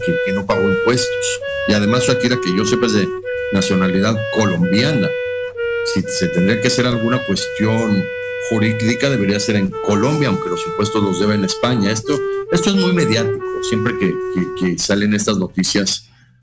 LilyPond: \new Staff \with { instrumentName = "clarinet" } { \time 4/4 \tempo 4 = 130 b'4 ais'4 b'4 cis''4 | b'4 fis'2 b'4~ | b'4 cis''4 b'2 | ais'4 b'2 cis''4 |
b'1~ | b'4 a'2.~ | a'2 g'4 a'8 ais'8 | a'8 g'8 fis'2. | }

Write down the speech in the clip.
que, no pagó impuestos. Y además Shakira, que yo sepa, es de nacionalidad colombiana. Si se tendría que hacer alguna cuestión jurídica, debería ser en Colombia, aunque los impuestos los debe en España. Esto, esto es muy mediático. Siempre que, salen estas noticias,